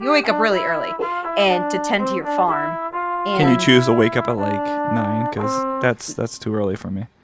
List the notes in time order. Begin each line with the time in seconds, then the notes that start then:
0.00 G4
0.26 D4
0.51 E4
1.02 F4
1.24 E4
1.47 D4
1.98 C4
2.22 D4
2.49 E4
2.93 F4
3.43 E4
4.37 D4
5.41 C4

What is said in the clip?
You wake up really early and to tend to your farm And Can you choose to wake up at like nine? Because that's that's too early for me.